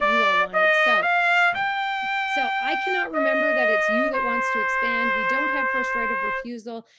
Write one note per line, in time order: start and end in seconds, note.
0.00 0.50 D5
0.53 1.02 D#5
1.02 1.54 F5
1.54 3.09 G5
3.13 4.13 D#5
4.13 6.45 C5